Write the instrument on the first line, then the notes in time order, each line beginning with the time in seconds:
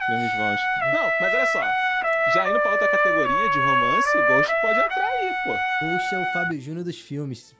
trumpet
0.00 F#5
0.81 E5
1.62 F#5
2.03 E5
2.44 D5
3.24 C#5
4.05 D5
4.47 E5
4.89 F#5